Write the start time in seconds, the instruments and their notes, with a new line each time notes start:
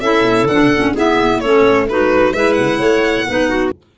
0.00 tuba C#4, clarinet E4 A4, violin E5
0.47 tuba D4, clarinet D4, violin F#5
0.75 clarinet C#4
0.92 clarinet B3 G#4, tuba E4
0.99 violin E5
1.40 tuba A3, clarinet C#4 A4, violin C#5
1.88 clarinet D#4 F#4, violin B4
2.33 tuba G#3, clarinet E4 B4, violin E5
2.52 violin F#5
2.78 tuba A3, clarinet C#5
3.28 tuba B3, clarinet D#4 B4
3.48 clarinet F#4